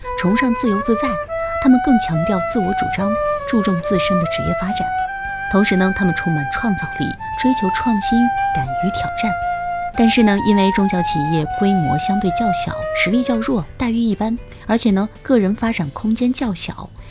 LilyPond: \new Staff \with { instrumentName = "flute" } { \time 4/4 \tempo 4 = 142 b'4. cis''8 d''4 e''4 | fis''4 e''4 fis''4 d''4 | cis''4 d''4 e''4 fis''4 | g''1~ |
g''4 a''2 g''4~ | g''8 f''2. g''8 | gis''8 ais''4 gis''4. fis''4~ | fis''4 f''4 dis''4 cis''4 | }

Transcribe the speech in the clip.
崇尚自由自在，他们更强调自我主张，注重自身的职业发展。同时呢，他们充满创造力，追求创新，敢于挑战。但是呢，因为中小企业规模相对较小，实力较弱，待遇一般，而且呢，个人发展空间较小，